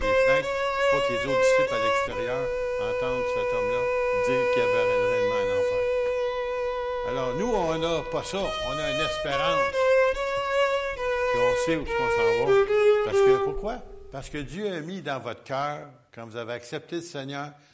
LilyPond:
\new Staff \with { instrumentName = "violin" } { \time 4/4 \tempo 4 = 142 c''4 cis''2 c''4 | cis''4 b'2.~ | b'1~ | b'1~ |
b'1 | dis''2 cis''4 c''4 | cis''2 b'2 | ais'4. g'8 gis'4 g'4 | }